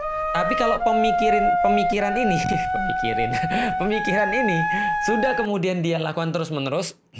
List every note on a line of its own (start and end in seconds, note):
0.00 0.78 D#5
0.78 1.95 F5
1.97 3.89 F#5
3.89 5.45 G#5